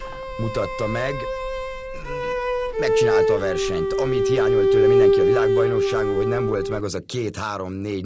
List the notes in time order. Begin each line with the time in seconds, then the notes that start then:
0.00 C5
2.04 B4
2.72 A4
3.39 G4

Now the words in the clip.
mutatta meg, megcsinálta a versenyt. Amit hiányolt tőle mindenki a világbajnokságon, hogy nem volt meg az a két, három, négy